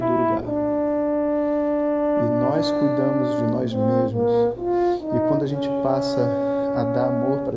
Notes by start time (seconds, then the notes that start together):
0.00 E4
0.45 D4
3.69 C4
4.11 A#3
4.56 F4
5.00 D#4
5.44 C#4